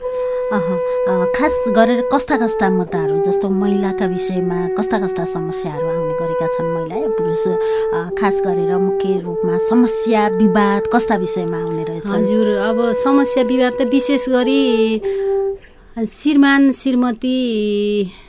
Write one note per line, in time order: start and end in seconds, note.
0.00 2.29 B4
2.29 2.87 A4
2.90 3.46 G4
3.46 5.73 F#4
5.73 6.89 B4
6.91 8.07 A4
8.08 9.23 G4
9.24 12.09 A4
12.09 14.40 B4
14.40 14.97 A4
15.01 15.58 G4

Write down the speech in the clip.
खास गरेर कस्ता कस्ता मुद्दाहरू जस्तो महिलाका विषयमा कस्ता कस्ता समस्याहरू आउने गरेका छन् महिला या पुरुष? खास गरेर मुख्य रूपमा समस्या विवाद कस्ता विषयमा आउने रहेछ हजुर अब समस्या विवाद त विशेष गरी श्रीमान श्रीमती